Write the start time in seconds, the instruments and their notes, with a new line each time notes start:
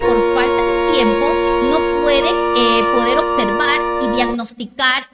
0.00 tuba A#3, clarinet F4, viola C#5, trumpet A#5
2.20 viola D5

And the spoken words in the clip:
por falta de tiempo no pueden eh, poder observar y diagnosticar